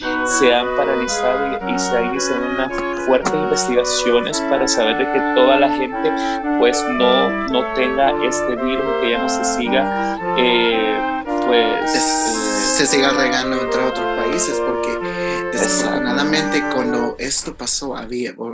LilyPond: <<
  \new Staff \with { instrumentName = "flute" } { \time 4/4 \tempo 4 = 112 b'8 cis''8 dis''4 f''4 fis''4 | gis''2 fis''4 d''4 | e''8 fis''16 g''16 fis''4 a''4 g''4 | fis''4 e''2 d''4 |
e''4 f''4 g''4 a''4 | g''4 f''4 g''4 gis''4 | g''8 f''8 dis''4 f''8 dis''8 d''4 | c''4 d''4 ais'4 a'4 | }
  \new Staff \with { instrumentName = "oboe" } { \time 4/4 fis'4 b'2 ais'4 | b'8 dis''8 cis''8 b'8 ais'4 b'4 | a'1~ | a'8 d''4. cis''4 a'4 |
c''2 ais'4 a'8 ais'8 | c''4 ais'2 c''4 | d''4 c''2~ c''8 ais'8 | a'2~ a'8 g'4 fis'8 | }
  \new Staff \with { instrumentName = "clarinet" } { \time 4/4 dis'8 e'8 fis'4 gis'4 cis'8 fis'8~ | fis'4 f'4 fis'2 | e'4 d'2 e'4 | d'8 a'8 ais'8 e'8 a'8 g'8 f'4 |
g'4 c'4 d'8 e'8 f'4 | dis'4 f'4 dis'2 | d'4 g'4 f'2~ | f'4 d'2. | }
  \new Staff \with { instrumentName = "bassoon" } { \time 4/4 b,4 b8 ais8 gis4 fis4 | cis'4 cis4 fis4 b4 | cis'4 d'2 cis'4 | d'4 g4 a4 d4 |
c'8 ais8 a4 g4 f4 | c'4 d'4 dis'4 c'4 | b4 c'8 ais8 a4 ais4 | f4 fis4 g4 d4 | }
>>